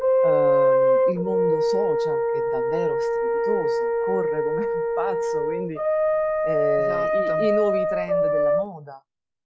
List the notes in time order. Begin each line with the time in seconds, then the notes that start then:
0.00 C5
1.15 A#4
5.75 D#5
8.08 D5